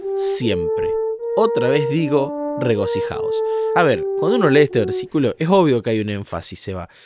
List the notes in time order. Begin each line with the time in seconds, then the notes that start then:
0.00 G4
0.40 A4
1.18 A#4
1.96 D4
2.73 A#4
3.11 A4
3.89 G4
4.69 F#4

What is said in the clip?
siempre. Otra vez digo, regocijaos. A ver, cuando uno lee este versículo, es obvio que hay un énfasis, se va.